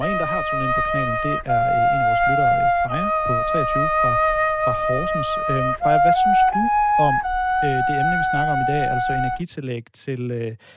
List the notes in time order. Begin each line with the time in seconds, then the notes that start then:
0.00 D#5
1.47 F5
2.88 D#5
5.80 F5
6.14 F#5
6.51 G#5
7.22 F#5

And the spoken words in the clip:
Og en, der har tunet ind på kanalen, det er øh, en af vores lyttere, øh, Freja, på 23 fra fra Horsens. Øhm, Freja, hvad synes du om øh, det emne, vi snakker om i dag, altså energitillæg til, øh,